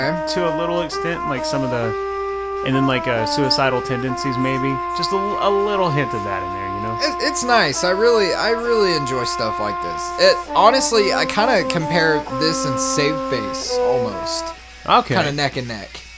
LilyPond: \new Staff \with { instrumentName = "trombone" } { \time 4/4 \tempo 4 = 132 dis'2 g'8 f'8 dis'4 | g'2 f'8 e'8 d'4 | g'4 f'2.~ | f'1~ |
f'4 e'2 f'4~ | f'2. d'4 | c'4 d'8 c'8 d'4 c'4~ | c'2 b4 e'4 | }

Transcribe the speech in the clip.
A, to a little extent, like some of the and then like uh, suicidal tendencies, maybe just a little hint of that in there, you know. It, it's nice. I really, I really enjoy stuff like this. It honestly, I kind of compare this and Save Face almost, Okay, kind of neck and neck.